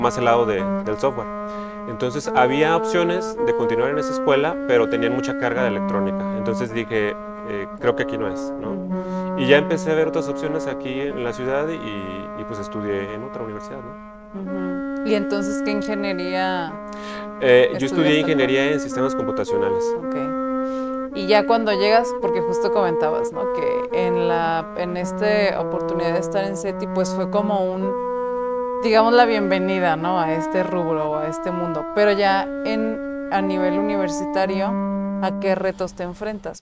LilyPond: \new Staff \with { instrumentName = "bassoon" } { \time 4/4 \tempo 4 = 54 gis8 g16 gis4~ gis16 a4 ais8 c'8 | cis'4 g4 gis4 cis4 | fis4 cis4 gis2~ | gis4 cis'2 gis4 |
cis'4 c'8 ais8 c'4 cis'8 b8 | ais4 b8 ais8 gis8 fis8 e4 | fis4 b4 cis'4 dis'4 | e'4 cis'4 d'4 g4 | }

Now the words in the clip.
más el lado de- del software. Entonces, había opciones de continuar en esa escuela, pero tenían mucha carga de electrónica. Entonces dije, eh, creo que aquí no es, ¿no? Ujú. Y ya empecé a ver otras opciones aquí en la ciudad y, y, pues estudié en otra universidad, ¿no? Y entonces, ¿qué ingeniería? Eh, yo estudié ingeniería en sistemas computacionales. Ok. Y ya cuando llegas, porque justo comentabas, ¿no? Que en la, en esta oportunidad de estar en SETI, pues fue como un, digamos, la bienvenida, ¿no? A este rubro, a este mundo. Pero ya en, a nivel universitario, ¿a qué retos te enfrentas?